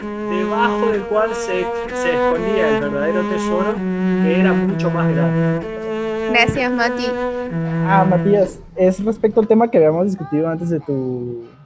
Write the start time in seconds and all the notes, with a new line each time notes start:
0.00 G#3
0.95 A#3
1.90 B3
2.35 A3
2.82 G#3
3.75 F#3
4.70 E3
5.61 A3
6.57 B3
7.50 E3